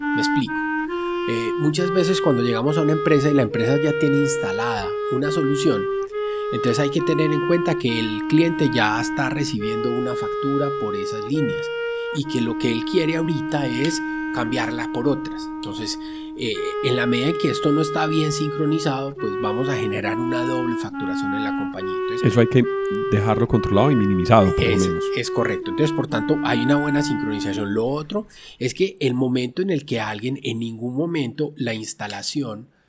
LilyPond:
\new Staff \with { instrumentName = "clarinet" } { \time 4/4 \tempo 4 = 69 d'8 dis'8 f'4 g'4 gis'4 | ais'4. gis'8 g'4 gis'4 | f'4 dis'2 gis'4~ | gis'4 ais'4 dis'2~ |
dis'2. gis'4~ | gis'2 fis'4 e'4 | cis'4 fis'4 g'4 fis'4 | g'4 fis'8 e'8 d'2 | }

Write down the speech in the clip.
Me explico. Eh, muchas veces cuando llegamos a una empresa y la empresa ya tiene instalada una solución, entonces hay que tener en cuenta que el cliente ya está recibiendo una factura por esas líneas y que lo que él quiere ahorita es cambiarla por otras. Entonces, eh, en la medida en que esto no está bien sincronizado, pues vamos a generar una doble facturación en la compañía. Entonces, Eso hay que dejarlo controlado y minimizado, por lo menos. Es correcto. Entonces, por tanto, hay una buena sincronización. Lo otro es que el momento en el que alguien, en ningún momento, la instalación